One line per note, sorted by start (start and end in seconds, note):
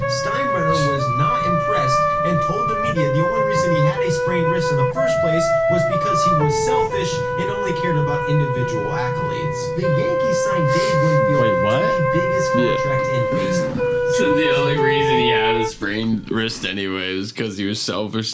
0.00 0.98 C#5
0.98 2.95 D5
2.95 3.93 C5
3.95 4.93 B4
4.94 5.90 E5
5.90 6.39 D5
6.39 6.89 A4
6.89 9.81 B4
9.81 13.75 C5
13.77 14.75 B4
14.75 15.73 A4